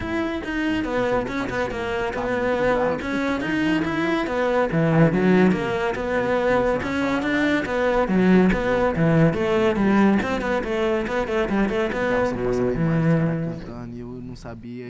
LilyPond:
\new Staff \with { instrumentName = "cello" } { \time 4/4 \tempo 4 = 141 e'4 dis'4 b4 cis'8 b8 | ais4 b2 cis'4 | dis'4 e'4 b4 e4 | fis4 ais4 b2 |
cis'4 d'4 b4 fis4 | b4 e4 a4 g4 | c'8 b8 a4 b8 a8 g8 a8 | b4 b,4 e2 | }